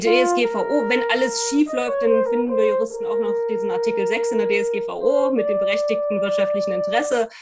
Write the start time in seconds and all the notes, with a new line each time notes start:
0.04 F4
0.42 A#4
1.66 D#5
1.87 C#5
2.06 C5
2.26 A#4
2.48 C5
2.90 A#4
5.00 C5
5.36 D5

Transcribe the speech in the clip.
DSGVO, wenn alles schief läuft, dann finden wir Juristen auch noch diesen Artikel 6 in der DSGVO mit dem berechtigten wirtschaftlichen Interesse.